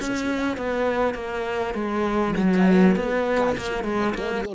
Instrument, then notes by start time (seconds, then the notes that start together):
cello
0.00 C#4
0.57 B3
1.14 A#3
1.74 G#3
2.36 F#3
2.96 B3
3.56 A#3
3.83 G#3
4.14 A#3